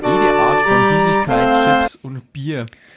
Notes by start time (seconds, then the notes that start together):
0.00 D3 F#4 D5 A5
0.62 G3 G4 A#5
1.26 A3 C4 C5 F5